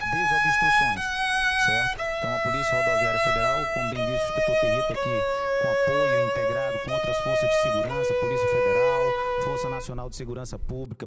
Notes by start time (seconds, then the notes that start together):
0.00 G#5
0.96 F#5
1.98 E5
3.95 D#5
4.94 C#5
6.88 D#5
7.89 B4